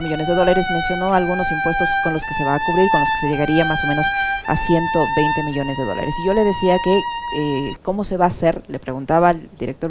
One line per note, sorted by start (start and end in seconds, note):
0.00 1.11 F#5
1.12 2.21 G5
2.21 3.32 A5
3.32 4.43 G5
4.43 5.52 A5
5.52 7.74 A#5